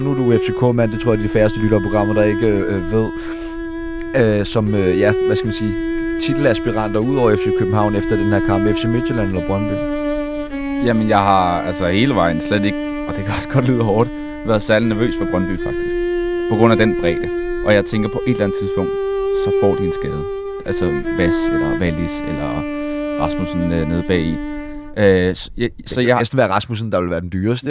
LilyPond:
\new Staff \with { instrumentName = "viola" } { \time 4/4 \tempo 4 = 77 fis'4 e'2.~ | e'2 fis'4 e'4~ | e'4 fis'4 e'2 | d'4. cis'8 d'2~ |
d'2. e'4 | f'2. g'4~ | g'2~ g'8 f'8 e'4 | d'1 | }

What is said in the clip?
Nu er du FCK-mand, det tror jeg, det er de færreste lytterprogrammer, der ikke øh, øh, ved. Øh, som, øh, ja, hvad skal man sige, titelaspiranter ud over FC København efter den her kamp. FC Midtjylland eller Brøndby? Jamen, jeg har altså hele vejen slet ikke, og det kan også godt lyde hårdt, været særlig nervøs for Brøndby faktisk. På grund af den bredde. Og jeg tænker på et eller andet tidspunkt, så får de en skade. Altså Vas eller Wallis eller Rasmussen øh, nede bag i. Øh, så jeg, Så så det jeg, næsten være Rasmussen, der vil være den dyreste.